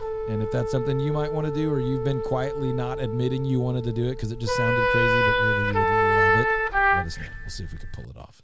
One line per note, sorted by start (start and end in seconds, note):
0.00 4.46 A4
4.46 5.74 B4
5.74 6.69 A4
6.72 7.04 G4